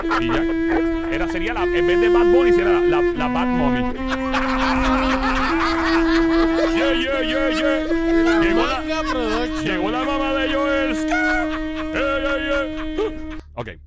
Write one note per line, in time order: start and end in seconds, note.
0.02 1.58 E4
1.58 3.15 F4
3.15 3.94 B3
3.95 5.49 C4
5.49 7.07 E4
7.13 7.88 D#4
7.88 8.67 E4
8.71 13.40 D#4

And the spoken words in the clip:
Y ya. Era, sería la, en vez de Bad Bunny, sería la, la, la Bad Mommy. yeah, yeah, yeah, yeah. De la Llegó la- manga production. Llegó la mamá de Joel. Eh, yeah, yeah. Ok.